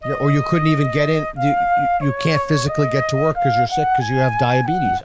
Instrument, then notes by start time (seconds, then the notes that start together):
flute
0.01 D#5
1.35 F5
2.00 C#5
2.66 D#5
3.34 F5
3.69 F#5
3.99 G#5
4.66 F#5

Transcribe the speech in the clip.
Yeah, or you couldn't even get in. You, you can't physically get to work because you're sick because you have diabetes.